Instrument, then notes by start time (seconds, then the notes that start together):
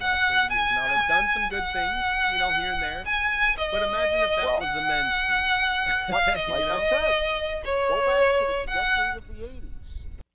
violin
0.00 F#5
0.49 G#5
1.50 F#5
3.05 G#5
3.57 D#5
4.60 F#5
6.12 F5
6.34 D#5
7.64 C#5
8.67 F#5